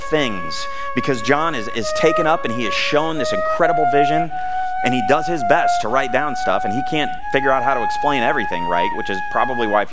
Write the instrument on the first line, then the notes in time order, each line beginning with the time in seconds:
flute
0.00 C#5
1.80 D#5
2.24 C#5
3.14 D#5
3.59 F5
4.27 F#5
5.38 F5
5.86 F#5
7.19 G#5
8.50 A#5
8.93 G#5